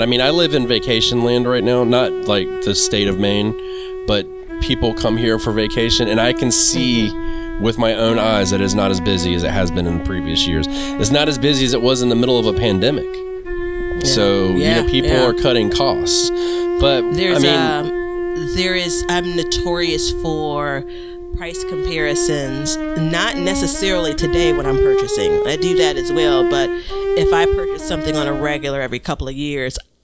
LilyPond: \new Staff \with { instrumentName = "viola" } { \time 4/4 \tempo 4 = 67 fis'1~ | fis'4 e'2.~ | e'4 b2 cis'4~ | cis'4 fis'2 f'4~ |
f'1~ | f'1 | fis'8 f'8 dis'4 cis'8 dis'8 f'8 g'8 | gis'8 fis'8 f'4 g'4 dis'4 | }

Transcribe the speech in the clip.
I mean, I live in vacation land right now, not like the state of Maine, but people come here for vacation, and I can see with my own eyes that it's not as busy as it has been in the previous years. It's not as busy as it was in the middle of a pandemic. So you know, people yeah. are cutting costs, but There's I mean, um there is I'm notorious for price comparisons not necessarily today when I'm purchasing. I do that as well, but if I purchase something on a regular every couple of years,